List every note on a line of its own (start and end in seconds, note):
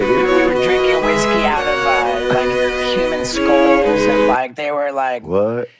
0.00 0.76 B3
0.00 0.26 D#4
0.00 0.49 F#4
0.00 0.26 B4
0.26 0.52 E4
0.26 0.51 C#5
0.49 1.02 F#4
0.49 1.52 B4
0.56 1.01 D#5
0.77 1.00 A#3
1.00 1.51 G#3
1.00 1.52 G#4
1.00 1.53 E5
1.52 2.05 A#3
1.52 3.31 F#4
1.52 2.05 C#5
1.52 2.04 F#5
2.04 3.34 B3
2.04 3.33 B4
2.04 3.33 D#5
3.32 3.84 C#4
3.32 3.81 E4
3.32 4.35 G#4
3.32 3.84 C#5
3.81 4.35 G#3
3.81 4.33 D#4
3.81 4.35 B4